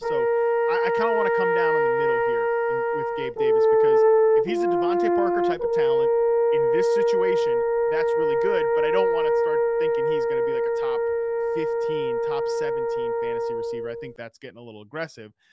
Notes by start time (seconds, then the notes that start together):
0.01 A#4
3.36 A4
4.46 F4
5.59 A#4